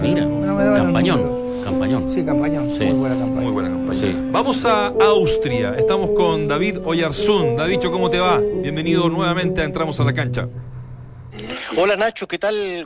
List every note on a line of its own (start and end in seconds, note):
0.00 0.56 D4
0.56 1.11 C4
1.11 1.67 B3
1.69 2.25 C4
2.26 2.79 D4
2.79 4.62 C4
4.64 4.92 B3
4.93 5.47 A3
5.47 5.75 B3
5.75 6.02 A3
6.02 6.57 G#3
6.57 7.13 F#3
7.17 7.40 G#3
7.40 7.68 A#3
7.69 7.97 B3
7.97 8.23 A#3
8.23 8.51 G#3
8.53 8.81 F#3
8.83 9.39 E3
9.41 9.97 F#3
9.98 10.54 B2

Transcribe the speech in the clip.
Mira, no me daban los campañón. Sí, campañón. Sí. Muy buena campaña. Muy buena campaña. Sí. Vamos a Austria. Estamos con David Oyarzún. Davicho, ¿cómo te va? Bienvenido nuevamente a Entramos a la Cancha. Hola Nacho, ¿qué tal?